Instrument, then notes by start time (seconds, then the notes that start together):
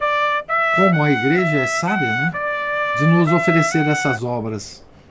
trumpet
0.00 D5
0.48 E5
0.92 F#5
1.37 E5
1.86 F#5
2.33 D5
3.26 E5
3.71 F#5